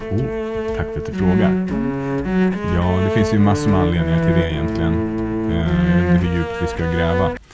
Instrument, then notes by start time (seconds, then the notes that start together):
cello
0.00 A3
1.12 F#3
1.70 C#3
2.24 F#3
2.54 G#3
2.83 A3
3.37 D3
3.95 E3
4.52 A2
5.64 F3
6.21 A#3
6.79 B3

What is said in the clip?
Oh, tack för att du frågar. Mm. Ja, det finns ju massor med anledningar till det egentligen. Eh, jag vet inte hur djupt vi ska gräva.